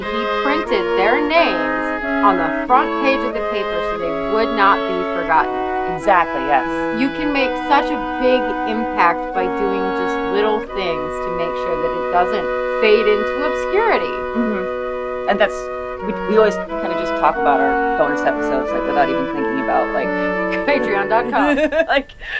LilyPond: <<
  \new Staff \with { instrumentName = "flute" } { \time 4/4 \tempo 4 = 90 dis''4 cis''4 dis''4 e''4 | cis''4 dis''4 e''2 | fis''4 gis''2 fis''4~ | fis''1 |
dis''1~ | dis''1 | cis''8 dis''8 e''4 fis''4 d''4~ | d''4 cis''4 d''4 b'4 | }
  \new Staff \with { instrumentName = "oboe" } { \time 4/4 c''4 ais'4 gis'2 | cis''4 c''4 cis''2 | b'1~ | b'2 cis''2 |
b'1~ | b'1 | ais'4 b'4 fis'2 | b'4 a'2. | }
  \new Staff \with { instrumentName = "clarinet" } { \time 4/4 gis'4 f'4 dis'4 cis'8 dis'8 | e'4 gis'2 a'4 | fis'4 e'2 dis'4~ | dis'2 cis'2 |
fis'1~ | fis'1~ | fis'4 e'4 cis'4 d'4 | e'2 d'8 e'8 fis'4 | }
  \new Staff \with { instrumentName = "bassoon" } { \time 4/4 gis4 ais4 c'4 cis'4 | a4 gis4 cis'2 | dis'4 e'4 e4 b4~ | b2 ais2 |
b1~ | b1 | fis4 gis4 ais4 b8 a8 | gis8 e8 a8 gis8 fis4 d4 | }
>>